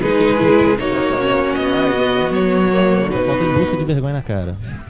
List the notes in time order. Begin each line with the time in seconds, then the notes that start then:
0.00 G#3 D#4 G#4 B4
0.37 E4
0.78 A#3 D#4 F#4 C#5
1.18 C#4
1.55 B3 D#5
1.96 B3
2.30 F#3 C#5
2.72 A#3
3.09 B2 D#4 B4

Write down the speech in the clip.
busca de Tem tudo. um negócio do American Idol, né? Com Só paródia. falta em busca de vergonha na cara.